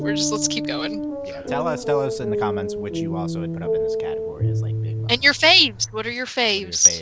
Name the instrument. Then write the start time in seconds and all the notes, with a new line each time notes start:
tuba
0.00 D4
1.08 C#4
1.47 B3
1.83 A3
2.20 G#3
2.90 E3
3.63 A3
4.39 A2